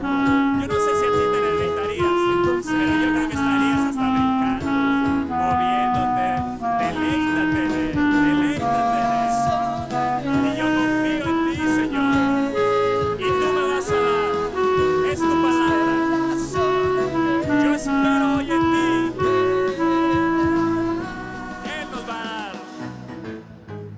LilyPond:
\new Staff \with { instrumentName = "clarinet" } { \time 4/4 \tempo 4 = 91 cis'4 gis'2 f'4 | dis'4 cis'4 c'4 cis'4 | b2 ais8 dis'4. | d'4 ais2 b8 cis'8 |
dis'4 e'8 dis'8 cis'4 gis'4 | fis'4 gis'4 fis'4 e'4~ | e'4 fis'4 e'8 d'8 cis'4 | e'4 fis'4 e'2 | }